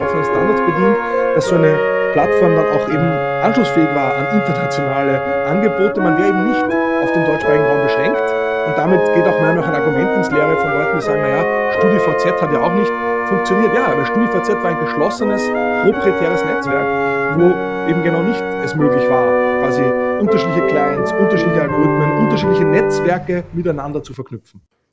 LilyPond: <<
  \new Staff \with { instrumentName = "trumpet" } { \time 4/4 \tempo 4 = 83 cis''2 dis''2 | f''1~ | f''16 fis''4 gis''2 fis''8.~ | fis''16 gis''4 fis''4 f''4 dis''8.~ |
dis''4~ dis''16 d''2~ d''8.~ | d''4 dis''8 f''8 fis''4 f''4 | fis''2 d''2 | e''4 d''4 c''4 b'4 | }
  \new Staff \with { instrumentName = "horn" } { \time 4/4 gis'4 ais'8 c''8 cis''4 c''4 | cis''1~ | cis''8. b'4. cis''4.~ cis''16~ | cis''16 c''4 ais'4 gis'8 ais'8 c''8.~ |
c''4~ c''16 ais'2~ ais'8.~ | ais'4 gis'4 ais'4 gis'4 | ais'2 fis'2 | a'2 g'8 fis'8 g'4 | }
  \new Staff \with { instrumentName = "trombone" } { \time 4/4 f'2 ais'4 gis'4~ | gis'1~ | gis'16 fis'4 e'8 dis'8 e'4.~ e'16~ | e'16 dis'4 cis'8 dis'8 f'8 g'8 gis'8 fis'16~ |
fis'16 f'2.~ f'8.~ | f'4 dis'4 cis'2~ | cis'2 b2 | c'4 a4 d'2 | }
  \new Staff \with { instrumentName = "tuba" } { \time 4/4 cis'8 c'8 ais4 fis4 gis4 | cis2.~ cis16 cis'8.~ | cis'16 dis'4 e'4 a4.~ a16~ | a16 gis4 ais8 c'8 cis'4 gis8.~ |
gis16 a4 ais2~ ais8.~ | ais4 b4 cis'4 cis4 | fis2 b2 | a8 g8 fis8 e8 d4 g4 | }
>>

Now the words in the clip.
offenen Standards bedient, dass so eine Plattform dann auch eben anschlussfähig war an internationale Angebote. Man wäre eben nicht auf den deutschsprachigen Raum beschränkt, und damit geht auch manchmal ein Argument ins Leere von Leuten, die sagen, naja, StudiVZ hat ja auch nicht funktioniert. Ja, weil StudiVZ war ein geschlossenes, proprietäres Netzwerk, wo eben genau nicht es möglich war, quasi unterschiedliche Clients, unterschiedliche Algorithmen, unterschiedliche Netzwerke miteinander zu verknüpfen.